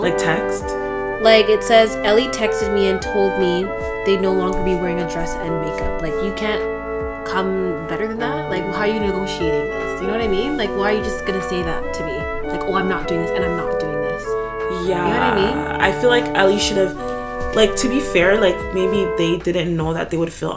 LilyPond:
<<
  \new Staff \with { instrumentName = "trumpet" } { \time 4/4 \tempo 4 = 99 g'4 d''2 e''4 | fis''4 g''4 e''4 fis''4~ | fis''4 e''2.~ | e''4. fis''2 e''8~ |
e''8 fis''4 d''2 e''8~ | e''8 fis''4 e''4 d''4 cis''8~ | cis''8 fis''2.~ fis''8 | d''2 e''4 c''4 | }
  \new Staff \with { instrumentName = "horn" } { \time 4/4 d'4 g'4 b'4 c''4~ | c''4 b'4 a'2 | b'2 a'2~ | a'1 |
g'8 fis'2 b'4. | a'4. b'2 a'8~ | a'1 | b'2. a'4 | }
  \new Staff \with { instrumentName = "trombone" } { \time 4/4 b4 d'4 g'2 | a'4 d'4 e'4 d'4~ | d'2 cis'2~ | cis'4. d'2~ d'8 |
cis'4. b4 fis'4 e'8~ | e'8 d'8 cis'8 b2 e'8~ | e'8 d'2.~ d'8 | fis'4 g'4 e'2 | }
  \new Staff \with { instrumentName = "tuba" } { \time 4/4 g4 b4 g4 c'4 | a4 b4 cis'4 d'4 | b4 g4 a2~ | a4. d8 e8 fis8 g8 a8~ |
a8 ais4 b2 cis'8~ | cis'8 d'4 gis2 a8~ | a8 d2 d'4. | b4 g4 gis4 a4 | }
>>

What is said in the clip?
Like text. Like it says, Ellie texted me and told me they'd no longer be wearing a dress and makeup. Like you can't come better than that. Like how are you negotiating this? You know what I mean? Like why are you just gonna say that to me? Like oh I'm not doing this and I'm not doing this. Yeah. You know what I mean? I feel like Ellie should have like to be fair, like maybe they didn't know that they would feel